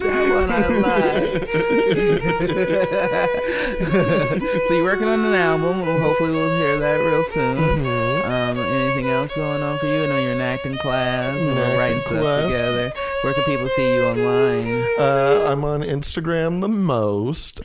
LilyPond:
\new Staff \with { instrumentName = "violin" } { \time 4/4 \tempo 4 = 123 fis'4 b'2 ais'4 | gis'8 ais'8 b'2. | cis''4 b'4 fis'2 | b'4 cis''4 b'4 ais'8 b'8 |
cis''4 dis''8 cis''4 b'8 cis''4~ | cis''2 dis''4 cis''4~ | cis''4 dis''4. cis''4. | c''4 gis'4 ais'4 gis'4 | }